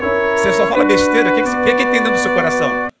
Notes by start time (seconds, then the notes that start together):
0.00 C#4 E4 A#4 C#5
0.74 D4 F#4 B4
1.44 B3 D5